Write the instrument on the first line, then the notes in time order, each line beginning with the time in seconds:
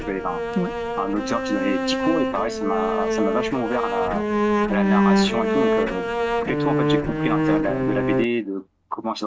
cello
0.00 A#3
1.17 C4
2.35 A3
3.52 A#3
4.13 G#3
4.68 G3
5.28 A3
5.89 A#3
6.45 D3
7.05 D#3
7.66 C3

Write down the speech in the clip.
Tu vois, il y avait un, Ouais. un auteur qui donnait des petits cours. Et pareil, ça m'a vachement ouvert à la, à la narration et tout. Donc, très tôt, en fait, j'ai compris l'intérêt de la, de la BD, de comment essayer